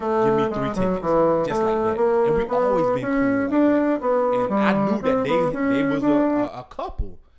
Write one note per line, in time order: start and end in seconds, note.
0.00 0.50 A3
0.50 0.75 G#3
0.75 1.00 F#3
1.01 1.49 E3
1.49 1.96 A3
1.96 2.46 A#3
2.48 2.97 B3
3.01 3.50 C#4
3.50 4.00 D4
4.00 4.48 B3
4.48 4.98 G3
5.02 5.26 C4
5.26 5.51 B3
5.52 6.00 C#4
6.00 6.48 D4